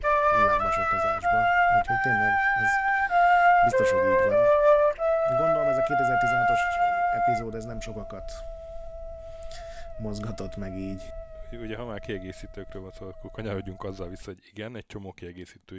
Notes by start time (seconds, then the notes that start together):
0.02 D5
0.59 E5
1.22 F5
1.87 G5
3.08 F5
3.71 C5
4.30 D5
4.97 E5
5.88 F5
7.43 E5